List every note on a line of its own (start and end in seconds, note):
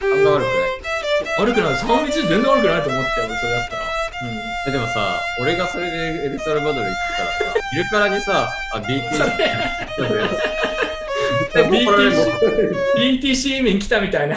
0.01 0.38 G4
0.38 0.79 C5
0.84 1.02 E5
1.02 1.23 D5
1.25 1.45 E5
1.47 1.53 F5
1.53 1.63 G5
1.64 1.85 F5
1.86 2.07 D#5
2.07 2.88 D5
2.88 3.28 E5
3.28 3.69 F5
3.69 4.11 E5
4.12 6.37 F5
6.37 6.56 D#5
6.56 7.56 F5
7.56 8.80 G5
8.83 9.86 F5
9.87 11.07 D#5
11.07 11.48 C#5
11.50 11.71 D#5
11.72 12.73 D5
12.73 13.14 C#5